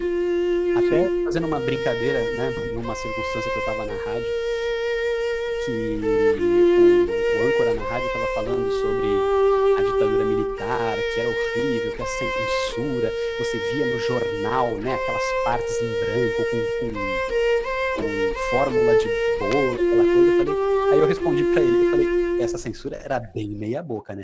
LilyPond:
\new Staff \with { instrumentName = "viola" } { \time 4/4 \tempo 4 = 85 f'2 ais'2 | c''4. ais'2~ ais'8~ | ais'8 a'8 f'4 ais'4 c''4 | g'2. ais'4~ |
ais'4 c''4 ais'2~ | ais'4 c''4 ais'2 | c''8 ais'8 c''8 ais'8 c''8 a'8 ais'8 c''8 | f'4 g'4 f'2 | }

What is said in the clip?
Até Sim. fazendo uma brincadeira, né, numa circunstância que eu estava na rádio, que o, o âncora na rádio estava falando sobre a ditadura militar, que era horrível, que a censura, você via no jornal, né, aquelas partes em branco com, com, com fórmula de bolo, aquela coisa, eu falei, aí eu respondi para ele, eu falei, essa censura era bem meia boca, né?